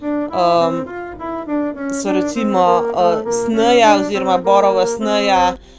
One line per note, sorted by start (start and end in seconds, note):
0.00 0.29 D4
0.29 0.58 E4
0.58 0.85 C4
0.85 1.15 F4
1.19 1.46 E4
1.46 1.74 D4
1.74 2.03 C#4
2.05 2.34 D4
2.34 2.63 C4
2.64 2.93 A#3
2.97 3.24 A3
3.24 3.51 A#3
3.51 3.81 C#4
3.82 4.12 D4
4.13 4.42 C4
4.43 4.98 A#3
4.98 5.56 C4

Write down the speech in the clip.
um, so recimo uh, Sneja oziroma Borova Sneja.